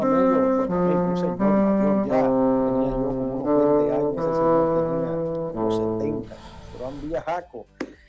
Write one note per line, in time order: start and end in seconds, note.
0.00 0.68 C4
0.68 1.37 F3
1.38 2.07 G3
2.07 3.43 C3
3.43 4.12 D3
4.16 5.53 E3
5.53 6.22 A2